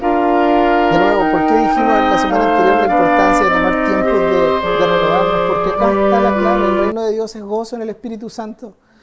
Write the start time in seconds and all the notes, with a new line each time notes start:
0.00 D4 F4 A#4 F5
1.16 D#4 G5
1.74 C4 D#5
2.28 A3 C5 F5
2.87 B3 D4 D5
3.46 C4 D#4 D#5
4.02 G4 C5
4.61 F3 G#4 D5
5.76 G3 G4 B4
6.34 F4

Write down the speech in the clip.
De nuevo, ¿por qué dijimos en la semana anterior la importancia de tomar tiempos de, de, renovarnos? Porque acá está la clave, el reino de Dios es gozo en el Espíritu Santo.